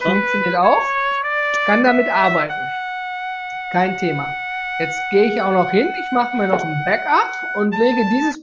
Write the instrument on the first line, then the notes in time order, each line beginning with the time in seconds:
trumpet
0.00 B4
0.62 C#5
1.23 D5
1.85 E5
2.48 F#5
7.71 A5